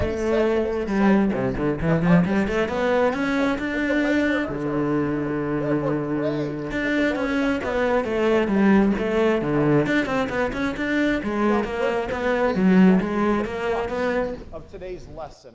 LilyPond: \new Staff \with { instrumentName = "cello" } { \time 4/4 \tempo 4 = 134 a2 g4 c8 d8 | e8 f8 g8 a8 b4 cis'4 | d'2 d2~ | d2. d'4 |
cis'4 b4 a4 g4 | a4 d4 d'8 c'8 b8 cis'8 | d'4 gis4 ais4 b4 | fis4 gis4 ais4 b4 | }